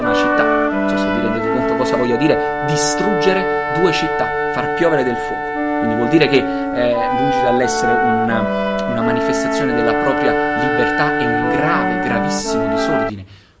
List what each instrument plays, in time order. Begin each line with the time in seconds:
0.00 bassoon B3, clarinet D4, oboe F#4, flute D5
0.34 bassoon A3
0.68 bassoon G3, oboe B4, flute E5
1.37 bassoon A3, clarinet C#4, oboe A4
2.05 bassoon D3, clarinet D4, flute F#5
5.53 bassoon D4
6.21 bassoon C#4
6.90 bassoon B3, oboe B4, flute G5
7.59 bassoon A3, oboe F#4, flute F#5
8.28 bassoon G3, oboe B4, flute E5
8.97 bassoon A3, clarinet C#4, oboe A4
9.66 bassoon D3, clarinet D4, flute F#5
11.39 bassoon E3
11.72 bassoon F#3
12.07 bassoon G3
12.42 bassoon A3, clarinet C#4, flute E5
12.75 oboe G4